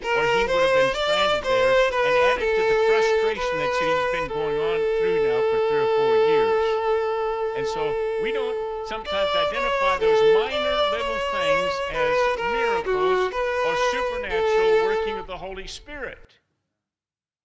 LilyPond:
\new Staff \with { instrumentName = "violin" } { \time 4/4 \tempo 4 = 126 ais'4 c''4 d''4 c''4 | b'4 a'2 b'4~ | b'4 a'2.~ | a'1~ |
a'2. d''4 | cis''4 a'4 d''4 cis''4~ | cis''4 b'4 ais'4 fis'4 | b'2 a'2 | }